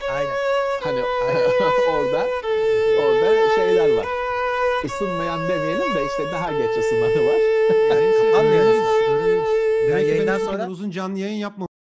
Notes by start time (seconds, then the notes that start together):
0.00 C#5
0.81 B4
2.42 A4
4.03 B4
4.88 C#5
6.46 A4